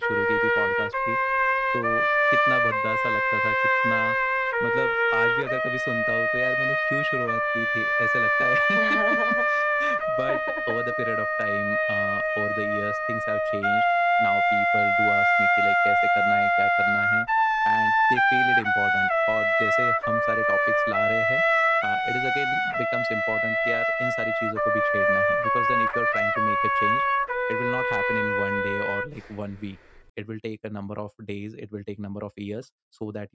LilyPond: \new Staff \with { instrumentName = "trumpet" } { \time 4/4 \tempo 4 = 66 ais'4 c''4 d''4 c''4~ | c''4 ais'4 dis''2 | d''2. dis''4~ | dis''2. f''4~ |
f''2. a''4 | g''8 fis''8 e''4 d''4 e''4 | fis''4 e''2 d''4 | cis''8 d''16 e''16 cis''4 b'2 | }